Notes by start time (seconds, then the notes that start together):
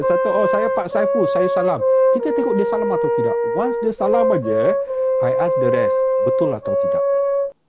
0.00 C5
0.89 C#5
1.78 C5
2.19 A#4
3.98 C5
4.41 C#5
4.86 C5
6.62 C#5